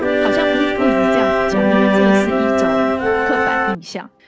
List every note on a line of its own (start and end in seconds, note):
0.00 0.75 B3
0.00 0.75 D4
0.00 3.01 G4
0.00 0.77 D5
0.75 1.50 C4
0.75 1.53 C4
0.75 1.52 E5
1.51 2.24 G3
1.51 2.27 B3
1.51 2.27 D5
2.24 3.74 C4
2.24 3.01 C4
2.24 2.99 E5
2.99 3.75 A3
2.99 3.75 A4
2.99 3.74 F#5